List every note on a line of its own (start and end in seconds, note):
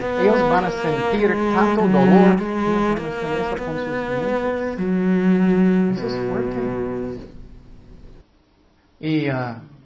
0.00 0.59 B3
0.59 1.18 A#3
1.18 1.78 G#3
1.79 2.38 F#3
2.38 2.97 G#3
2.97 3.57 A#3
3.57 4.77 B3
4.77 5.96 F#3
5.96 7.16 B2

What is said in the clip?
Ellos van a sentir tanto dolor que ellos van a hacer eso con sus dientes. Eso es fuerte. Y uh,